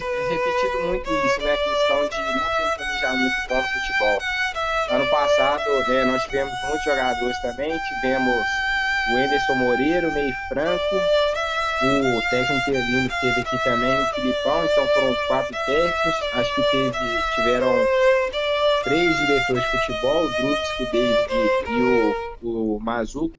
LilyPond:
\new Staff \with { instrumentName = "violin" } { \time 4/4 \tempo 4 = 86 b'4. cis''8 d''4 e''4 | fis''4 g''4 fis''8 e''8 d''4 | e''4 fis''2 g''4~ | g''2.~ g''16 d''8.~ |
d''16 e''4 f''4 g''8 f''8 e''8.~ | e''16 d''2 e''4 d''8.~ | d''16 e''4 c''4 d''8. f''4 | e''8 dis''4. d''8 c''8 ais'4 | }